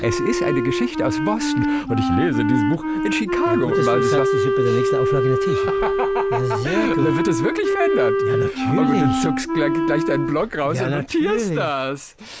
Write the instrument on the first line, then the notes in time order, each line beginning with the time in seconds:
clarinet
0.00 F4
0.90 D#4
1.36 D4
1.84 C4
2.29 D4
2.77 D#4
3.24 F4
3.67 G4
6.70 E4
7.61 G4
8.53 C4
9.44 E4